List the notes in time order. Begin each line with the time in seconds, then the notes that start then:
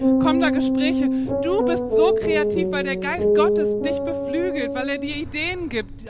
0.00 C4
1.28 C#4
1.58 B3
1.89 A3
2.22 G#3
2.53 F#3
3.17 G#3
3.80 C#4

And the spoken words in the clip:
kommen da Gespräche. Du bist so kreativ, weil der Geist Gottes dich beflügelt, weil er dir Ideen gibt,